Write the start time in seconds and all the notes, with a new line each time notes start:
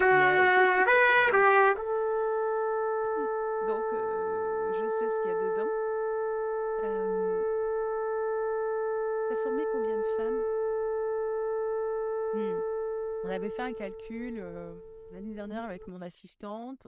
0.00 F#4
0.86 B4
1.32 G4
1.76 A4